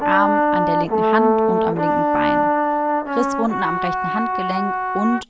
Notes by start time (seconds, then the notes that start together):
0.00 D4
0.89 A3
1.76 D4
3.05 C#4
3.49 F#4